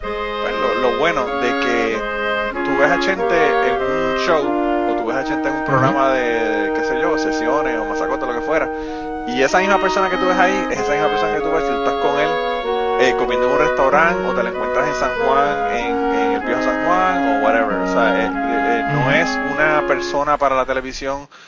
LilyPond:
<<
  \new Staff \with { instrumentName = "flute" } { \time 4/4 \tempo 4 = 95 dis''2 f''4 dis''4 | cis''4 f''4 dis''4 f''4 | g''1~ | g''2 fis''4 ais''4 |
gis''4 fis''4 f''2 | fis''4 dis''4 cis''4 dis''4 | f''4 fis''4 dis''4 f''4 | dis''8 f''16 fis''16 f''4 dis''8 cis''4. | }
  \new Staff \with { instrumentName = "oboe" } { \time 4/4 c''2 cis''4 c''4 | gis'4 cis''4 c''4 ais'4~ | ais'1~ | ais'2. dis''4~ |
dis''4 c''4 cis''2~ | cis''4 b'4 ais'4 b'4~ | b'4 ais'4 gis'2 | ais'4 gis'2. | }
  \new Staff \with { instrumentName = "clarinet" } { \time 4/4 gis'1 | f'4 g'2 f'4 | dis'1~ | dis'2. fis'4 |
dis'4 gis'2. | fis'1 | gis'4 cis'4 dis'4 cis'8 c'8 | cis'2 c'4 f'4 | }
  \new Staff \with { instrumentName = "bassoon" } { \time 4/4 gis2 cis'4 gis4 | cis'4 ais4 c'4 d'4 | dis'2 dis2~ | dis2. dis'4 |
c'4 gis4 cis'4 b4 | ais4 b4 fis4 b4 | ais8 gis8 ais4 c'4 cis'4 | fis4 gis2 cis4 | }
>>